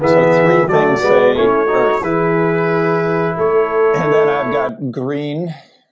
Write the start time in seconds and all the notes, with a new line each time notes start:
0.00 E3 B3 G#4 E5
0.65 F#3 A3 F#4 D5
1.00 G#3 B3
1.34 A3 C#4 E4 C#5
1.66 D#4 F#4
2.01 E3 E4 G#4 B4
3.37 A3 A4 C#5